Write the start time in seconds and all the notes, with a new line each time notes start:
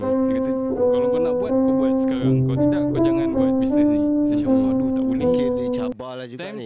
0.01 C4
0.75 B3
1.48 C4
2.22 C3
2.56 D4
2.96 E4
3.33 C4
3.70 D4
4.45 C4
5.20 B3